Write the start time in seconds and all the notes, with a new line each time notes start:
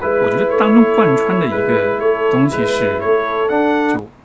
0.00 G#3 E4 B4
0.49 A3 C#5
0.75 A4
1.50 G#3 B4
1.99 A3 A4 C#5
2.51 G#3 B4
3.00 A3 A4 C#5
3.48 D4 F#5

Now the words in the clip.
我觉得当中贯穿的一个东西是，就